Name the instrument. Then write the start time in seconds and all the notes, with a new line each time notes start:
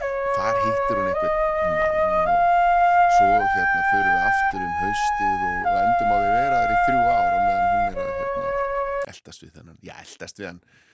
flute
0.00 C#5
1.13 D#5
2.25 F5
3.38 G5
4.53 G#5
5.63 F5
7.93 C#5